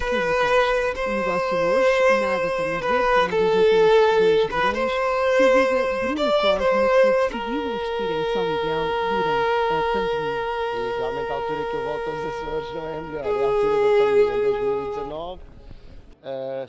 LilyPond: \new Staff \with { instrumentName = "violin" } { \time 4/4 \tempo 4 = 127 b'2 c''2~ | c''2 b'4 a'4~ | a'4. b'8 c''2~ | c''4 d''4 c''4. ais'8~ |
ais'1~ | ais'1~ | ais'1 | gis'1 | }